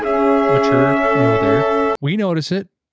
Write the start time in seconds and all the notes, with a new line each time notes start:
0.00 C#4 G#4 E5
1.02 A4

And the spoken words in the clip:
mature mule deer. We notice it